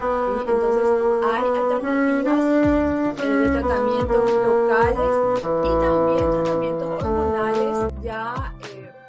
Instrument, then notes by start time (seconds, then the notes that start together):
bassoon
0.00 B3
0.46 A#3
1.35 B3
1.82 C#4
2.24 D4
3.17 C#4
3.61 B3
4.07 A#3
4.94 B3
5.42 E3
7.02 A3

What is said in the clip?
¿Sí? Entonces hay alternativas eh, de tratamientos locales y también tratamientos hormonales ya eh,